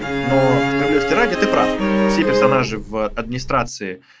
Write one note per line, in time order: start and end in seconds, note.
0.00 0.91 C#3
0.00 1.32 C#4
0.00 1.78 G#4
0.00 1.33 F5
0.91 1.32 C#4
1.32 1.77 C4
1.32 2.65 D#4
1.32 1.78 D#5
1.78 2.23 G3
1.78 2.23 A#4
1.78 2.20 C#5
2.20 2.68 G#3
2.20 2.67 G#4
2.20 2.65 C5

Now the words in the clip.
Но справедливости ради ты прав. Все персонажи в администрации